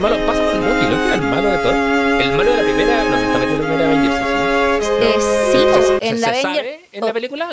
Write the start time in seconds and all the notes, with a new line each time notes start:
0.00 C4 D#4 G#4 D#5
0.61 F5
0.91 F#5
1.19 C#4 F5
2.39 C4 D#4 G#5
3.60 C#4 F5
4.20 G#4 C#5
4.79 G#3 C5 D#5
5.42 F#4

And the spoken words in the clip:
malo. Pasa con Loki. Loki era el malo de Thor. El malo de la primera... No, no está metido en la primera Avengers, ¿o sí? No. Eh, sí, ¿Se- po, se- en se la sabe Avenger- en la oh, película?